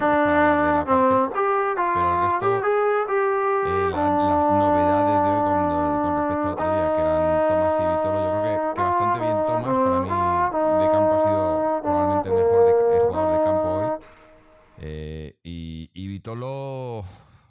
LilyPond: \new Staff \with { instrumentName = "trombone" } { \time 4/4 \tempo 4 = 137 d'2 c'4 g'4 | f'4. g'8 gis'4 g'4~ | g'4 d'2.~ | d'2. dis'4~ |
dis'1 | f'4 dis'4 c'4 f'4 | dis'2. d'4 | ais2 dis'2 | }